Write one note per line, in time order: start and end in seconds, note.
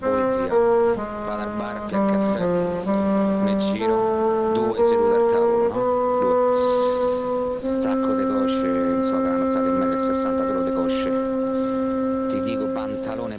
0.01 0.49 C4
0.49 0.95 A#3
0.95 1.90 G#3
1.90 2.37 G3
2.37 2.84 F3
2.84 3.78 G3
3.78 4.73 A3
4.76 5.71 A#3
5.71 7.60 B3
7.60 13.31 C4